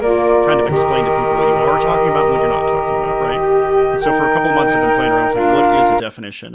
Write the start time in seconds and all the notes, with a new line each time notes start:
0.00 A#3 F4 A#4 D5
0.67 D#3 G4 D#5
3.36 G4
3.99 D#4 A#4 G5
4.68 D#4
5.33 D4 F4 F5